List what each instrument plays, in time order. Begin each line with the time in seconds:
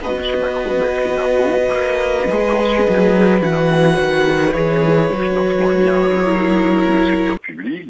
0.00 cello B3, viola F#4, violin B4 D#5
1.70 cello A#3
2.28 cello G#3, viola G#4
2.89 cello F#3
3.40 cello E3, viola F#4, violin F#5
3.99 cello D#3
4.52 cello E3, viola G#4, violin C#5
5.11 cello F#3, viola F#4
6.24 viola E4, violin A#4